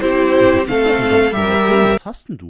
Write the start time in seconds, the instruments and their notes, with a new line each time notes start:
0.00 cello C4, viola E4, violin G4 C5
0.64 cello A3, viola C4, violin A4 F5
1.31 cello G3, viola G4, violin A#4 E5